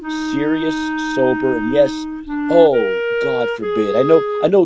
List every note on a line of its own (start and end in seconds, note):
0.00 2.24 D#4
2.24 2.69 D4
2.69 3.59 A#4
3.59 4.49 G#4